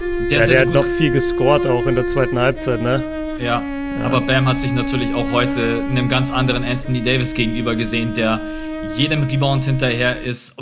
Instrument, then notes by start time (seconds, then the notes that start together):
viola
0.00 F4
2.55 D#4
3.39 C#4
6.84 D#4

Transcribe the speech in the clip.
Der, ja, der hat noch viel gescored auch in der zweiten Halbzeit, ne? Ja, ja, aber Bam hat sich natürlich auch heute einem ganz anderen Anthony Davis gegenüber gesehen, der jedem Rebound hinterher ist.